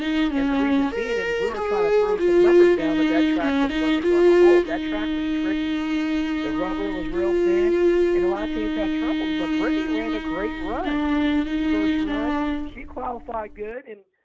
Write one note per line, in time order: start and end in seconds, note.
0.00 0.30 D#4
0.30 0.91 C#4
0.91 1.53 A#4
1.55 2.17 G#4
2.18 2.77 F4
2.77 3.39 D#4
3.40 3.69 C#4
3.69 4.00 D#4
4.02 4.64 F4
4.65 7.12 D#4
7.13 8.35 F4
8.35 10.82 D#4
10.85 11.45 D4
11.45 12.06 D#4
12.06 12.68 D4